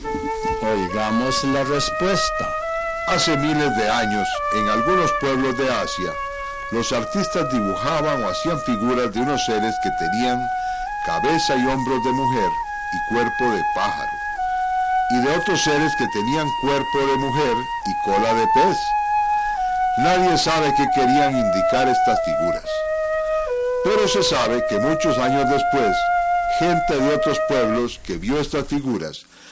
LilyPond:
\new Staff \with { instrumentName = "flute" } { \time 4/4 \tempo 4 = 69 a'4 cis''4 dis''4 e''4 | fis''4 d''4 cis''2 | dis''2~ dis''8 fis''4.~ | fis''8 gis''4 ais''4 gis''4.~ |
gis''8 fis''4 gis''4 ais''4.~ | ais''8 gis''8 a''8 gis''4 fis''4 gis''8 | fis''8 e''8 fis''8 e''8 dis''4 b'4 | dis''4 f''2 dis''4 | }